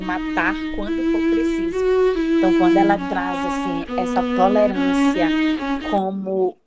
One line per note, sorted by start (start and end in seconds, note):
0.01 0.86 D#4
0.86 1.72 E4
1.72 2.15 F#4
2.15 2.97 E4
2.97 3.83 C#4
3.88 4.74 B3
4.74 5.14 C#4
5.14 5.57 D#4
5.58 5.80 C#4
5.81 5.98 D#4